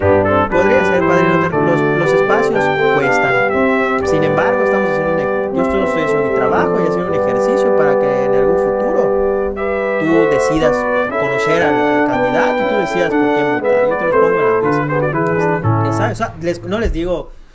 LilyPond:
<<
  \new Staff \with { instrumentName = "trumpet" } { \time 4/4 \tempo 4 = 119 g'8 a'8 b'4 c''4 d''4~ | d''4 g''4 f''4 e''4 | d''2. e''4~ | e''4 d''2.~ |
d''2. e''4~ | e''4 d''4 e''4 fis''4 | g''2 fis''4 e''8 d''8 | c''4 b'8 c''16 d''16 b'4 a'4 | }
  \new Staff \with { instrumentName = "horn" } { \time 4/4 d'4 g'2 fis'4 | g'1~ | g'1 | a'2 g'2~ |
g'2. b'4 | c''4 b'4 a'2 | b'4. a'4. b'4~ | b'8 a'4 gis'16 fis'16 gis'4 e'4 | }
  \new Staff \with { instrumentName = "trombone" } { \time 4/4 b8 c'8 d'4 e'4 a4 | b8 c'8 d'8 c'8 d'8 b8 c'4 | b2. c'4~ | c'2 b2~ |
b2. g'4 | fis'2 e'4 d'4~ | d'4 e'4 d'4 b4 | c'8 e'8 f'8 b8 e'8 d'8 cis'4 | }
  \new Staff \with { instrumentName = "tuba" } { \time 4/4 g,4 g8 fis8 e4 d4 | g8 a8 b8 a8 b8 g8 c'4 | g2. c'8 b8 | a8 g8 f4 g2~ |
g1 | a4 b4 cis'4 d'4 | b4 cis'4 d'4 gis4 | a4 d4 e4 a,4 | }
>>